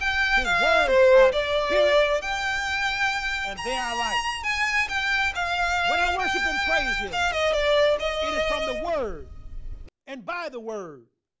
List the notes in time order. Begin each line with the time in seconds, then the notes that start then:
0.00 G5
0.44 F5
0.87 C5
1.32 D5
2.21 G5
3.57 A#5
4.43 G#5
4.88 G5
5.35 F5
6.18 G5
7.12 F5
7.32 D#5
7.52 D5
7.99 D#5